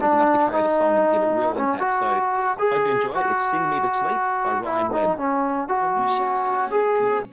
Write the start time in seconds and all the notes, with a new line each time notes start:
0.00 D4
0.51 D#4
1.56 C#4
1.79 F#4
2.58 G#4
3.14 F#4
4.64 E4
4.91 D#4
5.17 C#4
5.68 F#4
6.71 G#4